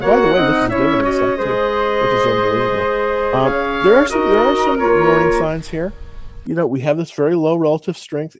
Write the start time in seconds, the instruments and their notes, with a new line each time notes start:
0.00 bassoon A#3, clarinet F#4, flute C#5, oboe F#5
0.35 bassoon C4, clarinet D#4, flute D#5
0.68 bassoon C#4, clarinet E4, flute C#5, oboe E5
1.02 clarinet F#4, oboe D#5
1.36 bassoon G#3, clarinet G#4, flute C5
3.41 bassoon C#4, flute C#5, oboe F5
4.08 bassoon D#4, clarinet F#4, flute A#4, oboe D#5
4.78 bassoon A#3, clarinet F4, oboe C#5